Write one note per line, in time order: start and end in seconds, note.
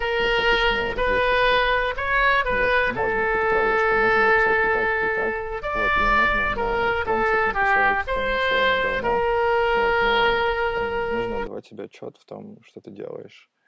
0.00 0.95 A#4
0.96 1.94 B4
1.96 2.44 C#5
2.44 2.93 B4
2.95 5.62 A4
5.62 6.56 D5
6.56 7.05 A#4
7.06 7.54 A4
7.54 8.02 G4
8.07 9.02 C5
9.02 11.46 A#4